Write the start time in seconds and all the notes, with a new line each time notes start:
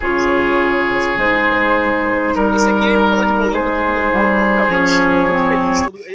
0.00 C#3 F4 G#4 C#5
1.17 G#3 D#4 C5
2.34 G3 A#4
3.52 G#3 G#4 C5
4.12 G3
4.67 F3 C#4 C#5
5.30 C4